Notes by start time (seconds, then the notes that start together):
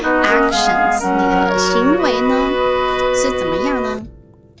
0.00 B3 D#4 F#4 D#5
0.27 A#3 C#4
0.50 G#3 B3 G#4 F5
0.99 F#3 C#4 A#4 F#5
1.48 F#4 C#5
1.98 B3 B4 D#5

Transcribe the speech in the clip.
actions，你的行为呢 是怎么样呢？